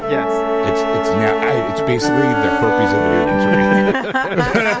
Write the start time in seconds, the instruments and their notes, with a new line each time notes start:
0.00 cello A3, saxophone C#4, horn A4, clarinet E5
1.97 saxophone D4, cello D4, clarinet F#5
2.31 cello C#4
2.63 cello B3, horn B4
2.95 cello A3
3.24 cello G3, clarinet G5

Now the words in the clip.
yes. It's it's now I, it's basically the herpes of video games for me.